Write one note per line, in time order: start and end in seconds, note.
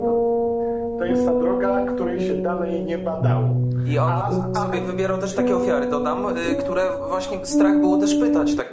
0.00 1.07 A#3
1.08 2.14 B3
2.14 3.20 F#3
3.20 4.28 B2
4.30 5.36 F#3
5.36 6.43 B3
6.47 7.50 C#4
7.50 8.57 D4